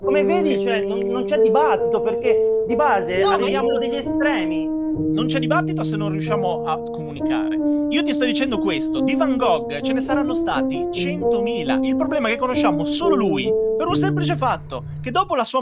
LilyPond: \new Staff \with { instrumentName = "tuba" } { \time 4/4 \tempo 4 = 134 g2. a4 | ais4 a4 ais4 g4 | ais4 dis'2 dis4~ | dis2 ais2 |
dis'4 d'2 dis'4 | c'4 ais4 c'8 d'8 e'8 c'8 | f'8 f8 ais4 c'4 cis'4 | d'4 g4 a4 d4 | }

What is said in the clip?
Come vedi, cioè, non, non, c'è dibattito perché di base no, arriviamo io... degli estremi non c'è dibattito se non riusciamo a comunicare. Io ti sto dicendo questo, di Van Gogh ce ne saranno stati 100.000. Il problema è che conosciamo solo lui per un semplice fatto, che dopo la sua